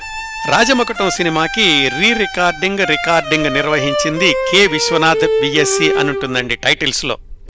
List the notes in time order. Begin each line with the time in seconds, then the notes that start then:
0.00 A5
0.95 F5
1.17 G5
2.80 F5
3.23 D#5
3.67 D5
4.14 C5
4.64 A#4
5.11 A4
5.54 G4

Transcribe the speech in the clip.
రాజమకుటం సినిమాకి రీ రికార్డింగ్ రికార్డింగ్ నిర్వహించింది కె. విశ్వనాథ్ బిఎస్సి అనుంటుందండి టైటిల్స్లో.